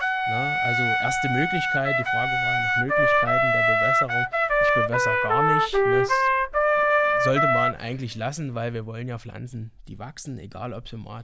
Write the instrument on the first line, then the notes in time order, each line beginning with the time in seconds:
trumpet
0.00 F#5
1.83 E5
2.05 F#5
2.88 D5
3.26 E5
4.08 F#5
4.32 E5
4.49 D5
4.92 B4
5.29 A4
5.73 G4
6.09 C5
6.53 D5
7.34 E5